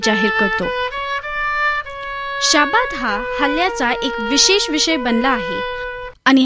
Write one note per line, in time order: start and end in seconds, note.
0.01 0.62 A4
0.62 0.90 B4
0.90 1.21 C#5
1.22 1.83 D5
1.85 3.07 C#5
3.08 3.65 B4
3.65 4.88 A#4
4.88 6.11 B4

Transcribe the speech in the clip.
जाहीर करतो. शाबाद हा हल्ल्याचा एक विशेष विषय बनला आहे. आणि